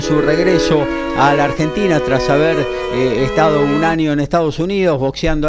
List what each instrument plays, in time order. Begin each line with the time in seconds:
0.00 cello D4, viola E4, violin G#4 B4
0.77 cello C#4, violin A#4 C#5
1.58 cello B3, viola F#4, violin B4 D#5
2.39 cello A#3
3.15 cello G#3, viola G#4, violin E5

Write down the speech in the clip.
su regreso a la Argentina tras haber eh, estado un año en Estados Unidos boxeando